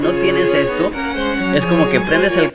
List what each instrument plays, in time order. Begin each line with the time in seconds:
0.00 cello C#3, viola F4, violin G#4 C#5
0.47 cello C#4
0.66 cello B3, viola D#4
0.91 cello A#3, viola C#4, violin A#4 F#5
1.14 cello G#3, violin C5
1.37 cello F#3, violin C#5
1.59 cello F3, viola G#4, violin G#5
1.83 cello F#3
2.05 cello G#3, viola F#4, violin C5
2.27 cello A#3, viola F4, violin C#5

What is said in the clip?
no tienes esto, es como que prendes el